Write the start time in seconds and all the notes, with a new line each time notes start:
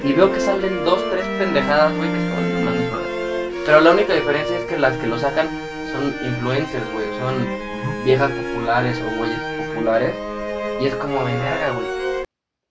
0.00 A3 C4 F4 C5
0.58 A#3 D5
0.89 A3
1.18 G3 A#4 E5
1.46 C4
1.73 F3 D4 F5
2.33 C4 A4
2.91 A3 F4 C5
3.50 A#3 A#4 C#5
3.79 C5
4.07 A#2 D5
4.67 D#3 D#4 G5
5.85 D#4
6.11 D4
6.42 C4 C5
6.72 A#3
7.02 G#3
7.29 G3
7.57 G#3 G#5
8.15 C#4 F4 A#4
8.73 D#4 G5
9.34 D#3
9.91 G#3 C5 D#5
10.50 G#4
11.07 C#4 C#5 F5
11.37 C4
11.64 A#3 F#4 F#5
11.98 C5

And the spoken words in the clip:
Y veo que salen dos, tres pendejadas, güey, que es como de no mames, brother. Pero la única diferencia es que las que lo sacan son influencers, güey, o son viejas populares o güeyes populares. Y es como de verga, güey.